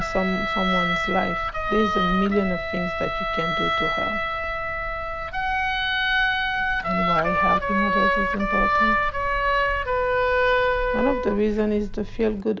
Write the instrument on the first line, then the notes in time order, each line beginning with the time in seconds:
oboe
0.00 E5
1.53 D#5
2.30 E5
5.32 F#5
6.83 E5
7.24 D5
7.60 C#5
8.39 D5
9.12 C#5
9.85 B4